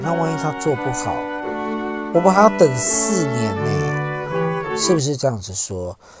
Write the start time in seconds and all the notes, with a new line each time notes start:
0.00 F#3 C#4 A#4 F#5
0.71 B3 D4 B4
1.42 A3 F#4
2.13 G3 B4 E5
2.86 A3 C#4 A4
3.55 D3 F#4 D5
3.92 B4
4.29 E3 G4 C#5
4.63 A3 F#4 A4
4.80 E4 G4